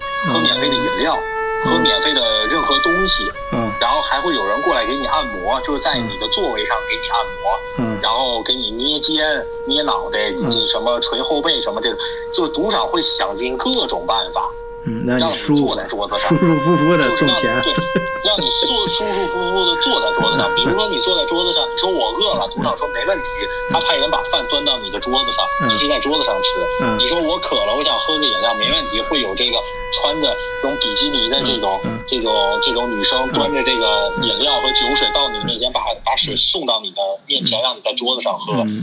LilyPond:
\new Staff \with { instrumentName = "oboe" } { \time 4/4 \tempo 4 = 54 cis''8 b'8 a'4 d''4 cis''4~ | cis''4 b'2. | ais'1~ | ais'2~ ais'8 c''4.~ |
c''8 ais'2.~ ais'8~ | ais'8 b'2 cis''4 b'8~ | b'8 cis''2 b'4.~ | b'4 ais'8 b'8 ais'4 gis'4 | }